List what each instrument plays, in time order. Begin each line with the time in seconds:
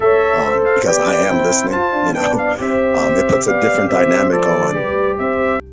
0.00 tuba A3, trombone A4, horn C#5, trumpet E5
0.44 horn C5
0.64 trumpet F5
0.86 tuba B3, trombone G4, horn D5, trumpet G5
1.29 tuba C4, trombone E4, horn C5
1.71 trombone F4, tuba F4, trumpet A5
1.92 tuba D4
2.14 tuba B3, trombone D4, horn D5, trumpet G5
2.37 trumpet F5
2.57 tuba C4, trombone G4, horn C5, trumpet E5
3.44 tuba B3, horn D5, trumpet F5
3.88 tuba C4, horn C5, trumpet E5
4.31 tuba F3, trombone A4, trumpet D5
4.73 tuba G3, trombone G4, horn B4
5.18 tuba C4, horn C5, trumpet E5